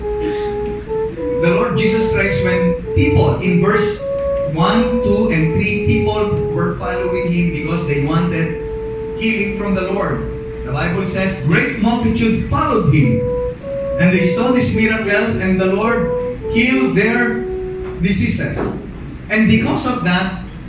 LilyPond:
\new Staff \with { instrumentName = "horn" } { \time 4/4 \tempo 4 = 106 gis'4. a'8 b'4 a'4 | b'4 a'4 gis'4 cis''4 | b'4. a'8 gis'2 | b'4 a'2.~ |
a'1~ | a'2. b'4 | cis''4 b'4 a'8 g'8 fis'4 | b'4 a'8 g'8 fis'2 | }